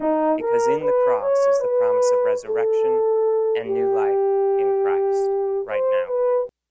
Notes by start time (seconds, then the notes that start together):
0.00 D#4
0.40 A#4
0.81 B4
1.19 C#5
1.59 B4
2.45 A4
3.65 G4
5.69 C5
6.07 B4